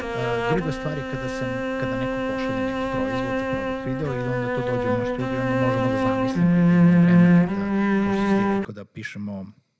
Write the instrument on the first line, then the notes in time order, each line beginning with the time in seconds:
cello
0.00 A#3
0.58 C4
4.05 B3
5.19 C4
6.35 F3
7.47 G3